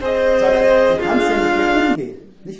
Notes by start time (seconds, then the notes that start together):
0.00 C4 G#4 C5 D#5
0.98 D4 F4 F5